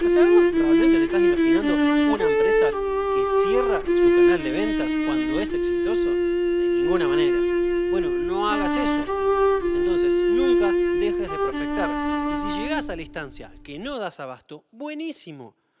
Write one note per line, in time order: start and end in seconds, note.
0.00 0.53 F4
0.53 1.08 E4
1.10 1.36 F4
1.36 1.61 E4
1.61 2.16 D4
2.18 2.71 A4
2.71 3.82 G4
3.86 4.38 F4
4.38 5.48 D#4
5.49 8.49 F4
8.49 9.04 D4
9.07 9.60 G4
9.60 11.25 F4
11.27 11.52 G4
11.52 12.89 D4